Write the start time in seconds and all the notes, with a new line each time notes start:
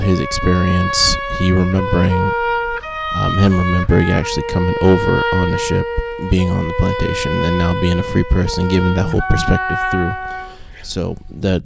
0.00 C#5
1.76 B4
2.09 A#4
2.82 D#5
3.49 C#5
3.88 G#4
4.21 A#4
6.37 B4
8.44 A#4
9.17 F#4